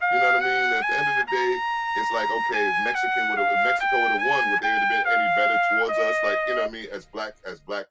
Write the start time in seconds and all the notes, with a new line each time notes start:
0.00 F5
0.41 F#5
0.81 G#5
1.27 A#5
2.53 G#5
2.95 F#5
3.36 F5
3.80 G5
4.18 G#5
4.62 G5
5.04 F5
5.87 D#5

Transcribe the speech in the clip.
You know what I mean? At the end of the day, it's like okay, if Mexican would have, if Mexico would have won, would they have been any better towards us? Like you know what I mean? As black as black